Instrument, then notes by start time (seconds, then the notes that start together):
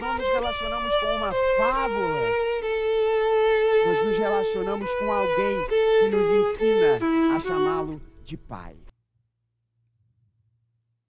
violin
0.00 A#4
0.19 C5
0.43 D5
1.30 C5
1.74 A#4
2.62 A4
4.81 B4
5.69 A4
6.11 G#4
6.59 A4
7.01 E4
7.44 F#4